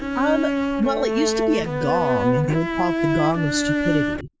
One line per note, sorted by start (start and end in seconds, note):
0.00 0.83 C#4
0.83 1.65 A3
1.65 2.48 B3
2.53 3.34 E4
3.34 4.17 D4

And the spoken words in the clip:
Um, well, it used to be a gong, and they would call it the gong of stupidity.